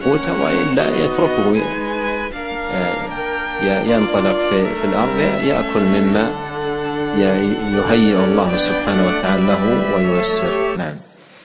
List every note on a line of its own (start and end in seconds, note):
0.00 0.77 A#3
0.00 0.75 C#4
0.00 0.77 C#5
0.00 0.77 F#5
0.75 1.53 B3
0.75 2.29 D#4
0.75 1.54 F#4
0.75 1.54 D#5
1.53 2.30 G#3
1.53 2.31 B4
1.53 2.31 G#5
2.32 4.59 A#3
2.32 5.38 D4
2.32 3.87 A#4
2.32 3.08 F5
3.10 3.86 G5
3.86 4.60 F4
3.86 4.63 D5
4.59 4.98 A3
4.59 5.37 A#4
4.59 6.17 E5
5.01 5.39 G3
5.38 6.17 A3
5.38 6.15 C#4
5.38 7.71 A4
6.17 7.71 D3
6.17 7.71 D4
6.17 8.47 F#5
7.71 8.08 D4
7.71 8.48 A4
7.71 10.02 D5
8.08 8.47 C#4
8.47 8.86 B3
8.47 9.23 D4
8.47 8.86 G5
8.87 9.24 A3
8.87 9.24 F#5
9.23 10.01 G3
9.23 10.00 B4
9.23 10.77 E5
10.03 10.77 A3
10.03 10.40 A4
10.03 10.77 C#5
10.40 10.77 G4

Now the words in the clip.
قوته وإلا يتركه ينطلق في, في الأرض يأكل مما يهيئ الله سبحانه وتعالى له وييسر. نعم.